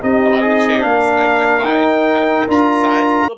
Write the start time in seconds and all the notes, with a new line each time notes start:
0.00 C4 D#4 G4 D#5
0.40 D#4 G#4
0.79 A#3 D4 A#4 F5
1.63 D#4 G5
2.48 D4 F4 A#5